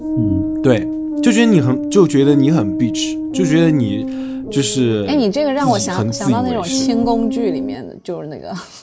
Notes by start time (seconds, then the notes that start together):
0.00 D#4
1.10 D4
2.19 D#4
3.32 C4
4.46 G#3
5.56 C#4
6.67 C4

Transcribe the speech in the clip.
嗯，对，就觉得你很，就觉得你很 bitch，就觉得你 就是，哎，你这个让我想想到那种轻宫剧里面的，就是那个，